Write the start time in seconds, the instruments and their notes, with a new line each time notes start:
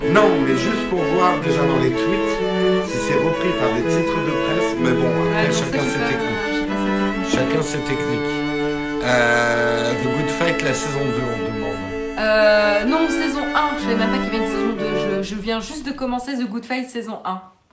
0.00 cello A3, viola C#4, violin E4 A4
0.47 cello G#3, viola B3, violin E5
0.94 cello A3, viola C#4, violin A4 C#5
1.19 viola D4
1.40 cello E3, viola E4, violin G#4 B4
1.88 cello A3, violin A4 C#5
2.15 cello G#3
2.37 cello F#3, viola F#4, violin D5
2.85 cello G#3, viola E4, violin B4
3.32 cello A3, violin C#5
3.56 violin A4
3.79 cello E3, violin G#4 B4
4.03 cello G#3, violin B4
4.26 cello A3, violin C#5
4.53 violin A4
4.76 cello E3, violin G#4 B4
5.71 cello C#4, violin A4 G5
6.18 cello D4, viola D4, violin F#5
6.67 cello G3, violin B4 E5
7.13 cello A3, viola C#4, violin A4
7.61 cello D3, viola D4, violin F#5
9.04 cello A3, viola C#4, violin E5
12.39 viola D4, cello D4, violin F#5
12.86 cello C#4, viola E4, violin G5
13.33 viola D4, cello D4, violin F#5
13.79 cello G3, violin B4 E5
14.28 cello A3, viola C#4, violin A4
14.51 violin G4
14.75 cello D3, viola A3, violin F#4 D5